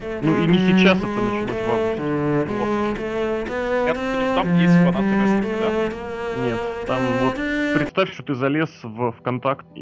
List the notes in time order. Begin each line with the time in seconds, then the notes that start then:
0.00 A3
0.23 G#3
0.51 F#3
0.98 G#3
1.50 A3
1.97 D3
2.46 G#3
2.97 A3
3.48 B3
3.95 C4
4.43 F3
4.94 G3
5.42 A3
5.91 A#3
6.87 C4
7.36 D4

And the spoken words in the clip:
Ну и не сейчас это началось в августе. Вот. Я так понимаю, там есть фанаты рестлинга, да? Нет, там вот представь, что ты залез в ВКонтакте.